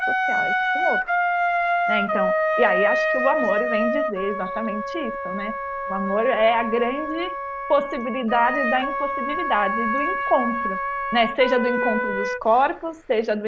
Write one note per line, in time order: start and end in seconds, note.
0.00 1.03 F#5
1.07 2.08 F5
2.08 4.14 D#5
4.14 8.28 C#5
8.28 8.79 D#5
8.80 11.38 C#5
11.38 12.42 B4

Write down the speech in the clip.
sociais com outros. Né? Então, e aí acho que o amor vem dizer exatamente isso, né? O amor é a grande possibilidade da impossibilidade do encontro, né? Seja do encontro dos corpos, seja do